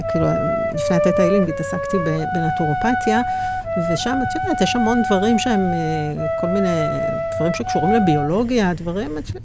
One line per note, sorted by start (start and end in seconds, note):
0.00 0.72 E5
0.73 1.45 D5
1.47 2.18 C#5
2.18 3.62 F#5
3.63 3.97 E5
3.97 6.14 F#5
6.15 7.59 E5
7.59 8.32 F#5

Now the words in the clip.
כאילו, לפני התטא הילינג התעסקתי בנטורופתיה, ושם, את יודעת, יש המון דברים שהם אה, כל מיני דברים שקשורים לביולוגיה, דברים